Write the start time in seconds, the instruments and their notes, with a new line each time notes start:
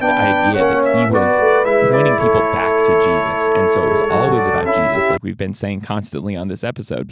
0.00 tuba B3, trombone D4, horn B4, trumpet G5
0.52 tuba A#3, trombone C#4, horn C#5, trumpet F#5
0.84 trumpet E5
1.09 tuba B3, trombone F#4, horn B4, trumpet D5
1.40 tuba A3
1.64 tuba G#3, trombone E4, trumpet E5
1.92 trumpet D5
2.17 tuba A3, horn A4, trumpet C#5
3.83 tuba G#3
4.08 tuba F#3, trombone F#4
4.36 trumpet D5
4.64 tuba C#4, trombone E4, trumpet E5
4.92 horn G4